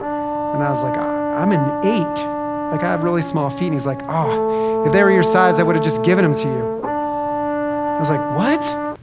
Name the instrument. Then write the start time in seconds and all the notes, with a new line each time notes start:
trombone
0.00 D4
3.15 C#4
4.20 A3
6.85 D4